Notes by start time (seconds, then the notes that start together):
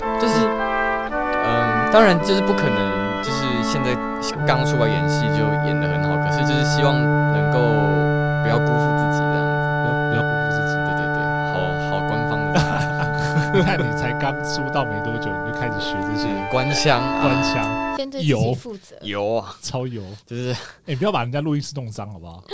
0.00 A3 E4 A4 C5
0.56 G4
1.08 B3 D4 F#4 D5
1.65 A3
2.17 G3 B4 E5
3.24 A3 C#4 A4
4.35 D3 D4 F#5
15.83 D4
16.35 G5
16.90 C#4 E4 A5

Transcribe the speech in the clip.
就是，嗯，当然就是不可能，就是现在刚出来演戏就演的很好，可是就是希望能够。不要辜负自己，这样子，不要不要辜负自己嘛。对对对，好好官方的答案。你看，你才刚出道没多久，你就开始学这些官腔，官腔，先对自己负责，油啊，超油，就是，哎，不要把人家录音室弄脏，好不好？